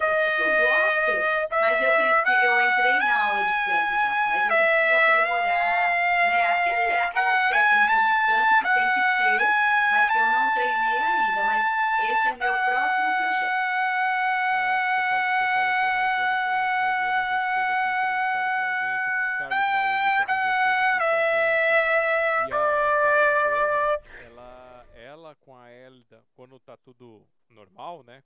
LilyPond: \new Staff \with { instrumentName = "trumpet" } { \time 4/4 \tempo 4 = 80 dis''2 e''4 fis''4 | gis''2 e''4 f''4~ | f''4. fis''8 gis''8 a''4 fis''8~ | fis''8 gis''4 a''2~ a''8~ |
a''8 fis''2.~ fis''8~ | fis''1~ | fis''2 g''4 fis''4 | e''2 d''2 | }